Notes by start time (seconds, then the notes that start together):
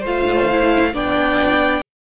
0.00 A3 F4 C5 F5
0.50 E4
0.93 B3 D4 D5 G5